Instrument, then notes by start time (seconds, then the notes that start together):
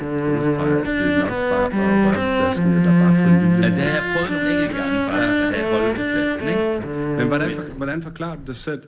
cello
0.00 D3
0.85 D4
1.28 B3
1.71 G3
2.15 C4
2.55 F3
3.84 F4
4.27 D4
4.72 C#4
5.11 D4
5.53 A3
5.96 D4
6.39 A3
6.84 D3